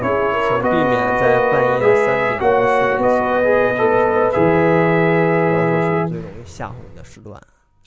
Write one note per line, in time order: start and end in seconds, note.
0.00 0.61 C#4
0.00 0.59 E4
0.00 0.33 G#4
0.00 0.61 C#5
0.33 0.61 A#4
0.61 1.21 B3
0.61 1.80 F#4
0.61 2.39 B4
0.61 1.80 D#5
1.22 1.79 A#3
1.79 2.38 G#3
1.79 2.39 G#4
1.79 2.39 E5
2.39 2.97 A#3
2.39 3.43 F#4
2.39 3.00 C#5
2.39 2.99 F#5
2.97 4.31 B3
2.97 6.13 B4
2.97 4.32 D#5
3.43 3.73 G#4
3.77 4.33 A4
4.32 6.14 E3
4.32 6.11 G#4
4.32 6.10 E5